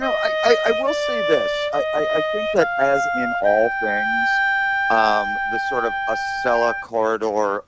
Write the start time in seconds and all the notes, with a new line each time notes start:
0.00 D#5
0.85 D5
1.70 D#5
2.58 F5
3.43 G5